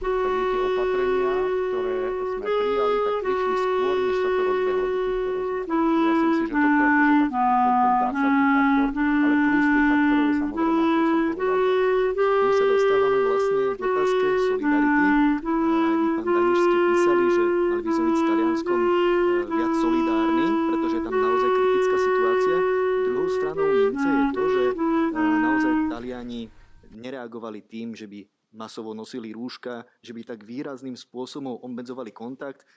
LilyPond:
\new Staff \with { instrumentName = "clarinet" } { \time 4/4 \tempo 4 = 74 fis'2. gis'4 | fis'2. e'4 | d'4 b4 cis'4 d'4~ | d'4 e'4 fis'4 g'4~ |
g'4 fis'4 d'4 e'4 | f'2 e'4 f'4 | e'2 fis'2~ | fis'4 g'8 cis'8 fis'8 e'8 dis'4 | }